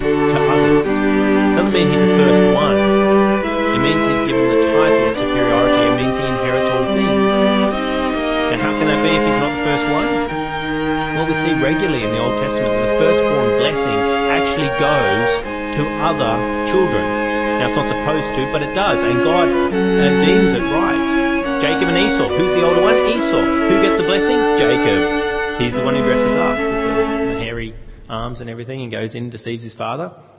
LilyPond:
<<
  \new Staff \with { instrumentName = "violin" } { \time 4/4 \tempo 4 = 70 a'4 g'4 d''2 | e''4 c''4 d''4 dis''4 | d''4 dis''4 f''2 | g''2 dis''2 |
f''4 g''4 gis''2~ | gis''2. fis''4 | gis''4 fis''4 d''4 e''4 | fis''2 e''2 | }
  \new Staff \with { instrumentName = "violin" } { \time 4/4 fis'4 d'4 a'4 b'4~ | b'4 a'4 g'2~ | g'2 c''4 ais'4~ | ais'2 c''2 |
cis''2 c''2~ | c''2 cis''8. b'16 a'4 | cis''2 b'4. a'8~ | a'2 b'4 a'4 | }
  \new Staff \with { instrumentName = "viola" } { \time 4/4 d'4 b4 d'4 g'4 | e'2 d'4 c'4~ | c'8 b8 dis'2 d'4 | dis'2. gis'4~ |
gis'4 ais'4 dis'2~ | dis'2 f'4 cis'4 | e'4 cis'4 fis'4 e'4 | d'2 b4 cis'4 | }
  \new Staff \with { instrumentName = "cello" } { \time 4/4 d4 g4 fis4 g4 | gis4 a4 b4 c'4 | g4 c'8 ais8 gis4 ais4 | dis2 gis2 |
cis'4 ais4 gis2~ | gis2 cis'4 fis4 | cis'4 ais4 b4 cis'4 | d'2 gis4 a4 | }
>>